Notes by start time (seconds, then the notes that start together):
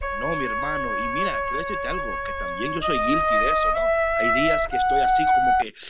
0.01 C#5
2.81 D#5
3.74 E5
4.70 F#5